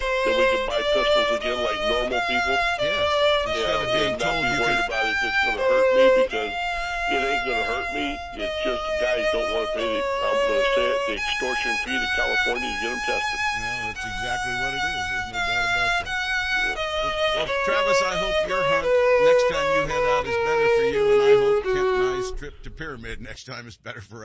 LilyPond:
\new Staff \with { instrumentName = "violin" } { \time 4/4 \tempo 4 = 86 c''4 d''4 dis''4 f''4 | d''4 dis''4 f''4 g''4 | c''4 f''2. | dis''2 cis''2 |
gis''4 fis''4 gis''2 | fis''2 f''4 fis''4 | dis''4 cis''4 dis''8 cis''8 b'4 | cis''8 b'8 ais'4 gis'4 fis'4 | }